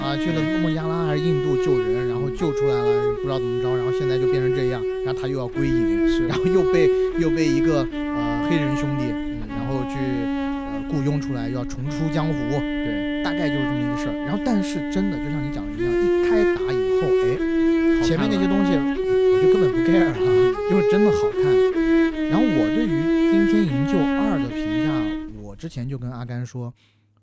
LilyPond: \new Staff \with { instrumentName = "viola" } { \time 4/4 \tempo 4 = 76 dis'4 fis'2 gis'4 | fis'2. e'4 | fis'4 e'4 d'2 | cis'2. d'4~ |
d'1 | f'4 fis'4 e'4 cis'4 | fis'4 e'8 fis'8 gis'4 fis'8 e'8 | dis'4 e'4 cis'4 dis'4 | }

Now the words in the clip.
啊，去了孟加拉还是印度救人，然后嗯。救出来了，不知道怎么着，然后现在就变成这样，然后他又要归隐，是，然后又被又被一个呃黑人兄弟，嗯，然后去呃雇佣出来，要重出江湖，对，大概就是这么一个事儿。然后但是真的就像你讲的一样，一开打以后，哎，好前面那些东西 我就根本不 care 了，嗯 就是真的好看。然后我对于《惊天营救二》的评价，我之前就跟阿甘说，